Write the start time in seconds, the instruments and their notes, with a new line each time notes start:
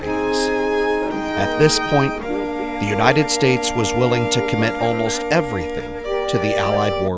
0.00 double bass C4, saxophone D#4, viola G#4, violin G#5
1.10 double bass G#3, viola D#5, violin G5
2.20 double bass A#3, saxophone D4, viola A#4, violin F5
6.02 saxophone G4, violin D5